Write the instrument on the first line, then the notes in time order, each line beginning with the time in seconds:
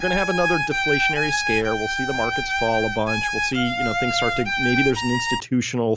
violin
0.00 G#5
0.70 G5
1.14 G#5
1.64 G5
3.06 G#5
3.54 F5
4.45 G5
4.94 A#5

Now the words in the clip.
going to have another deflationary scare. We'll see the markets fall a bunch. We'll see, you know, things start to, maybe there's an institutional